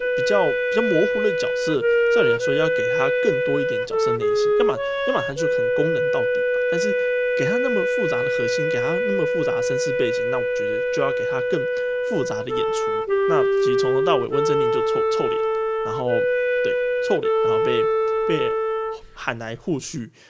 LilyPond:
\new Staff \with { instrumentName = "clarinet" } { \time 4/4 \tempo 4 = 101 b'2. ais'4 | b'2~ b'8 a'8 gis'4 | cis''4 b'2.~ | b'1~ |
b'1~ | b'4 a'4 g'2 | a'2. b'4~ | b'4 a'2. | }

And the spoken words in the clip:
比较比较模糊的角色，照理来说要给他更多一点角色内心，要么要么他就很功能到底嘛。但是给他那么复杂的核心，给他那么复杂的身世背景，那我觉得就要给他更复杂的演出。那其实从头到尾，温真菱就臭臭脸，然后对臭脸，然后被被喊来护去，